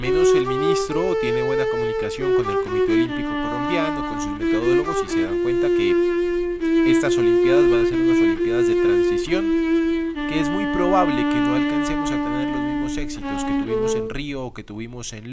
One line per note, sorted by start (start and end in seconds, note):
0.03 0.44 F#4
0.44 0.88 G4
0.89 2.20 A4
2.20 2.42 F#4
2.44 2.66 G4
2.67 2.88 F#4
2.88 3.07 E4
3.07 4.40 D4
4.40 4.62 E4
4.62 4.84 F4
4.84 5.06 G4
5.10 5.27 E4
5.27 6.60 F4
6.60 7.04 E4
7.04 7.92 F4
7.92 8.36 E4
8.37 9.25 F4
9.28 10.14 E4
10.14 13.21 D4
13.21 13.65 C#4
13.67 14.11 A3